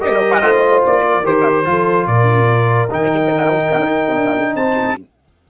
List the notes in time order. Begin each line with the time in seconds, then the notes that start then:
0.00 G3 G4 A#4 D#5
0.41 A3 F4 C5
0.86 A#3 D5
1.06 A#4
1.23 D#3 G4 C5
1.64 F3 F4 A4
2.06 A#2 A#4 D5
2.90 D#3 D#4 G5
3.74 D#4
4.14 D4
4.55 C4 C5 A5